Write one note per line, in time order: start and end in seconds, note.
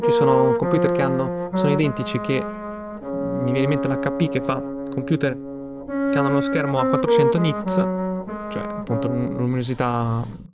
0.00 0.60 A#3
0.60 1.50 F3
1.51 1.81 F#3
1.81 3.00 G#3
3.00 5.85 C#3
5.86 6.75 C#4
6.75 7.04 C4
7.04 7.34 A#3
7.34 7.64 G#3
7.64 8.24 F#3
8.26 8.85 G#3
8.85 9.45 C#3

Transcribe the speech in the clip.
Ci sono computer che hanno, sono identici, che mi viene in mente l'HP che fa computer che hanno uno schermo a 400 nits, cioè appunto luminosità